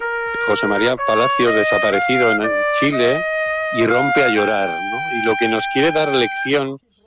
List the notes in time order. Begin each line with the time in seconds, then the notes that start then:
0.00 A#4
0.97 C#5
1.45 D#5
1.92 F5
2.42 D5
2.91 D#5
3.88 F5
4.35 G5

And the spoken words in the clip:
José María Palacios, desaparecido en Chile, y rompe a llorar, ¿no? Y lo que nos quiere dar lección,